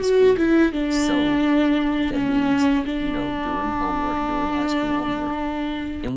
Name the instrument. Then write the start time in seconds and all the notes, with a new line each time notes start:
viola
0.00 F#4
0.37 E4
0.72 D4
2.13 C#4
2.85 D4